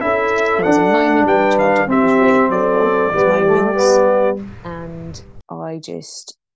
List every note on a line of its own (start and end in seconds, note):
0.00 0.63 C#4
0.00 0.62 E4
0.00 1.26 A4
0.00 0.62 E5
0.62 1.88 D4
0.62 1.24 D4
0.62 1.25 F#5
1.24 1.87 G3
1.24 1.88 B4
1.24 1.58 G5
1.58 1.89 F5
1.87 2.49 C4
1.87 3.12 C4
1.87 2.51 G4
1.87 2.51 E5
2.49 3.12 F#3
2.49 3.12 A4
2.49 4.38 D5
3.12 4.41 G3
3.12 3.45 B3
3.12 4.38 G4
3.45 3.74 A3
3.74 4.36 B3